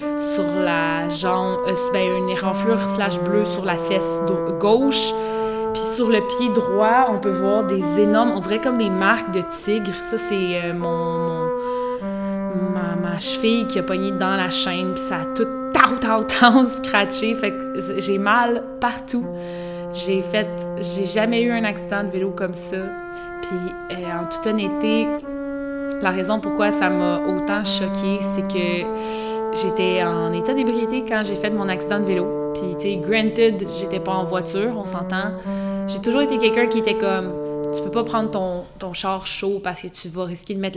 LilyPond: \new Staff \with { instrumentName = "bassoon" } { \time 4/4 \tempo 4 = 50 d'4 b4 g8 f8 e4 | a4 b4 c'8 d'8 e'4 | f'4 b4 g4 c'4~ | c'1 |
f2. f'4 | e'8 d'8 cis'4 d'4 g4 | a2 d2 | e4 fis8 g8 a4 d4 | }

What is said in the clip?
sur la jambe, euh, ben une éraflure slash bleu sur la fesse gauche. Puis sur le pied droit, on peut voir des énormes, on dirait comme des marques de tigre. Ça, c'est euh, mon, mon ma, ma, cheville qui a pogné dans la chaîne, puis ça a tout tau tau tau scratché. Fait que j'ai mal partout. J'ai fait, j'ai jamais eu un accident de vélo comme ça. Puis euh, en toute honnêteté, la raison pourquoi ça m'a autant choquée, c'est que j'étais en état d'ébriété quand j'ai fait mon accident de vélo. Puis, tu sais, granted, j'étais pas en voiture, on s'entend. J'ai toujours été quelqu'un qui était comme, tu peux pas prendre ton, ton char chaud parce que tu vas risquer de mettre